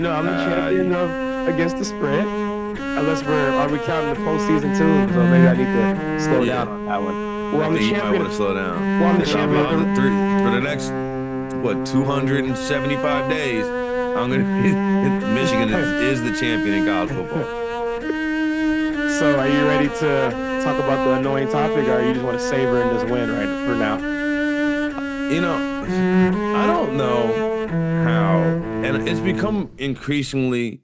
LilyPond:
\new Staff \with { instrumentName = "cello" } { \time 4/4 \tempo 4 = 65 cis'4 c'4 gis4 cis'8 c'8 | ais8 gis8 g8 f8 g8 dis8 gis4~ | gis4. g8 d8 g4 c8~ | c4. c'4 b4 g8~ |
g8 c'8 d'8 dis'4 ais4 dis'8~ | dis'8 d'8 c'8 ais8 c'4 a4 | b4 cis'4 d'4 cis'4 | fis8 gis8 a4 e4 a,4 | }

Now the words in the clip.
know, I'm the uh, champion yeah. of against the spread. Unless we're are we counting the postseason too? So maybe I need to slow yeah. down on that one. Well, I am the champion. You might want to slow down. Well, I'm the champion I'm, I'm the, three, for the next what 275 days. I'm going to be Michigan is, is the champion in college football. So, are you ready to talk about the annoying topic, or you just want to savor in this win right for now? You know, I don't know how, and it's become increasingly